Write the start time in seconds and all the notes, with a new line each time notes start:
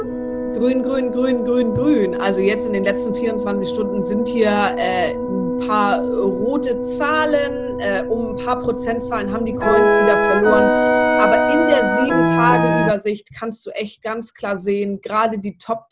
0.00 B3 D#4 B4 F#5
9.60 G#3 E4 G#5
10.43 B3 D#4 F#5
12.08 E3 E4 G#5
12.50 D#4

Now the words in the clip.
Grün, grün, grün, grün, grün. Also jetzt in den letzten 24 Stunden sind hier äh, ein paar rote Zahlen. Äh, um ein paar Prozentzahlen haben die Coins wieder verloren. Aber in der sieben Tage Übersicht kannst du echt ganz klar sehen, gerade die Top